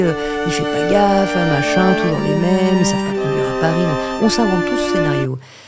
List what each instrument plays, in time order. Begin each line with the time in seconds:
0.00 cello D4, viola A4, violin D5 F#5
1.07 cello A#3, viola D4, violin G5
1.61 cello A3
2.11 cello G3, viola G4, violin A#5
3.14 cello C4, violin D#5 A5
4.21 cello D4, viola F4, violin D5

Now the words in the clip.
Euh, Il fait pas gaffe, machin, toujours les mêmes, ils savent pas conduire à Paris. On s'invente tous ce scénario.